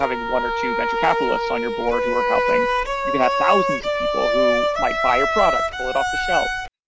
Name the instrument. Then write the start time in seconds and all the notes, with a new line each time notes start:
violin
0.00 A#4
1.90 B4
2.85 C#5
3.83 D5
4.75 E5
5.72 F#5